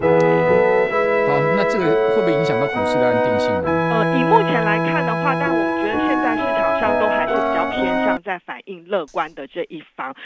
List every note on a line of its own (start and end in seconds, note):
0.00 0.45 E3
0.00 0.90 B3
0.00 0.44 G#4
0.00 1.80 E5
0.46 0.90 F#3
0.46 0.89 A4
0.89 1.81 G#3
0.89 2.72 E4
0.89 1.80 B4
1.80 2.72 A3
1.80 2.73 C#5
1.80 3.61 F#5
2.72 3.63 B3
2.72 3.63 D#4
2.72 6.35 B4
3.63 5.45 E3
3.63 5.90 E4
3.63 7.27 G#5
5.45 5.90 E4
5.91 6.38 D#4
5.91 6.36 F#4
6.35 6.84 C#4
6.35 6.83 E4
6.35 7.70 E5
6.83 7.27 B3
6.83 7.28 D#4
7.27 7.73 A#3
7.27 7.75 C#4
7.27 8.17 F#5
7.70 8.17 C4
7.70 8.17 D#4
7.70 8.15 D#5